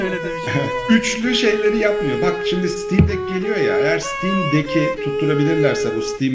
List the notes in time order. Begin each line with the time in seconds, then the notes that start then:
0.00 B4
1.22 G#4
3.10 F#4
3.42 G#4
4.01 C#5
4.65 C5
4.96 G#4